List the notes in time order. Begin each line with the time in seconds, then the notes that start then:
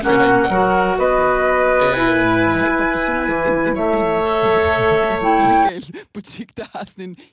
0.00 A#3 C#4 F#4 F#5
0.48 F#3 F#4 A#4
0.97 B3 B4 D#5
1.93 E4 G#5
3.28 E3
3.74 A3 C#5 E5
4.22 A4
5.20 E4 G5